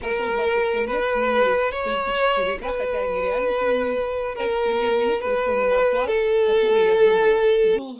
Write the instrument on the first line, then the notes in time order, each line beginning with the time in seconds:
violin
0.01 A#4
0.86 B4
1.71 C#5
2.62 B4
4.35 A#4
5.21 B4
6.07 A4